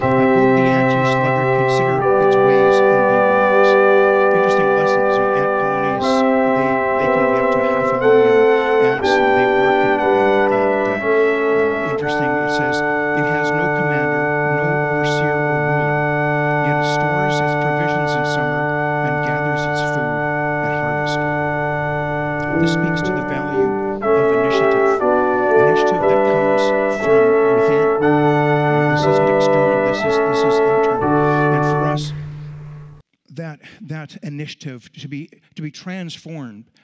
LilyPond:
<<
  \new Staff \with { instrumentName = "trumpet" } { \time 4/4 \tempo 4 = 60 e''2 d''2~ | d''2 e''2 | fis''4 g''4 fis''8 e''4. | fis''1~ |
fis''1~ | fis''1 | e''4 d''4 e''2 | fis''4 e''2 d''4 | }
  \new Staff \with { instrumentName = "horn" } { \time 4/4 g'1~ | g'1 | a'4 g'4 b'4 a'4~ | a'1~ |
a'1~ | a'1~ | a'8 g'8 fis'4 b'4 a'4~ | a'4 b'4 a'2 | }
  \new Staff \with { instrumentName = "trombone" } { \time 4/4 c'2 b2~ | b2 c'2~ | c'4 d'2 cis'4 | d'1~ |
d'1~ | d'1 | cis'4 d'2 cis'4 | d'2 cis'4 fis'4 | }
  \new Staff \with { instrumentName = "tuba" } { \time 4/4 c2 g2~ | g2 c'4 b4 | a4 b4 g4 a4 | d1~ |
d1~ | d2~ d8 e8 fis8 g8 | a4 b8 a8 g4 a4 | d4 g4 a4 d4 | }
>>